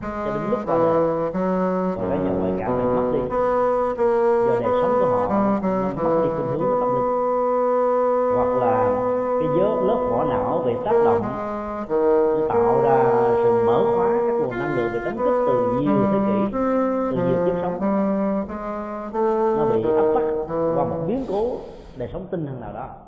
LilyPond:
\new Staff \with { instrumentName = "bassoon" } { \time 4/4 \tempo 4 = 91 gis4 e4 fis4 fis,4 | b,4 b4 ais4 b4 | g8 fis8 e4 b2~ | b1~ |
b8 ais8 gis4 dis4 ais4~ | ais2 f'4 b4 | g4 c'4 f4 g4 | gis4 a4 dis4 e4 | }